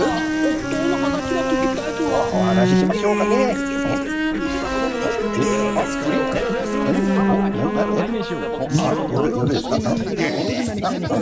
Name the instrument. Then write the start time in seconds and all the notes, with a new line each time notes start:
cello
0.00 D#4
0.61 C#4
1.19 C4
1.76 A#3
2.32 F#3
2.92 G#3
3.48 C#4
4.06 D#4
4.37 C#4
4.65 C4
4.91 A#3
5.21 G#3
5.81 C#4
6.06 C4
6.38 A#3
6.64 G#3
6.95 G3
7.52 G#3
8.08 A#3
8.65 D#3